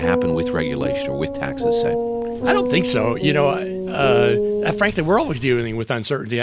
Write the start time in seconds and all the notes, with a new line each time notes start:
0.00 B3
0.81 C#4
1.60 A#3
2.40 B3
3.18 F#3
4.01 G#3